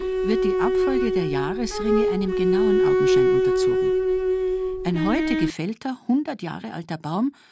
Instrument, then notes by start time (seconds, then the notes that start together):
viola
0.00 F#4
1.70 G#4
2.27 F#4
4.94 D#4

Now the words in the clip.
Wird die Abfolge der Jahresringe einem genauen Augenschein unterzogen. Ein heute gefällter, 100 Jahre alter Baum